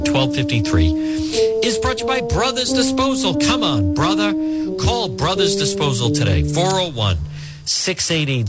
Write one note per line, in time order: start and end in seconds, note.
0.00 0.62 D4
0.62 1.29 D#4
1.32 1.98 A3
1.98 2.65 A#3
2.68 3.32 C4
3.32 3.98 D4
3.99 4.65 D#4
4.65 5.32 F#3
5.35 6.01 G3
6.01 6.68 D3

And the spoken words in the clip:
1253 is brought to you by Brothers Disposal. Come on, brother. Call Brothers Disposal today, 401 688